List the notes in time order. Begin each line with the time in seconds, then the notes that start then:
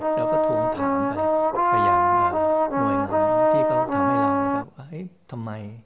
0.00 D#4
0.76 C#4
1.15 D#4
1.55 F4
2.32 D#4
2.70 C#4
3.11 D#4
3.87 C#4